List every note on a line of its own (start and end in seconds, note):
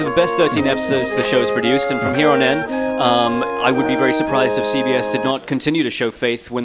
0.00 0.53 A#3
0.00 0.57 F4
0.00 0.52 A#4
0.00 0.55 C#5
0.52 1.09 C4
0.52 1.09 D#4
0.52 0.79 G#4
0.52 1.62 D#5
0.84 1.11 A#4
1.09 1.62 G#3
1.09 2.15 G#4
1.09 1.61 C5
1.61 2.15 C#4
1.61 2.67 C#5
1.61 2.14 F5
2.14 2.68 A#3
2.14 2.65 A#4
2.14 2.67 G5
2.65 3.21 C4
2.65 3.18 D#4
2.65 3.22 C5
2.65 3.74 G#5
3.21 3.73 C#4
3.21 3.76 F4
3.21 4.27 A#4
3.73 4.26 D#4
3.73 5.31 D#4
3.73 4.27 G5
4.27 5.31 G#3
4.27 5.31 C5
4.27 5.31 G#5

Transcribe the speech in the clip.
are the best 13 episodes the show has produced, and from here on in, um, I would be very surprised if CBS did not continue to show faith when